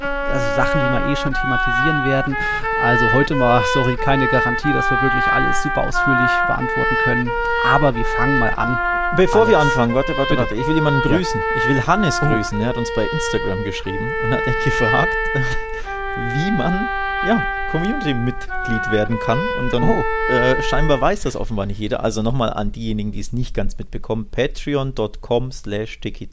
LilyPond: \new Staff \with { instrumentName = "oboe" } { \time 4/4 \tempo 4 = 91 cis'2 fis'4. gis'8 | a'4 b'4 a'4 g'4~ | g'4 f'4 a'4 ais'4 | a'4 f'4 ais'4 c''4 |
ais'4 a'4 f'4 ais'4~ | ais'4 a'2. | g'1 | fis'4 b'4 a'2 | }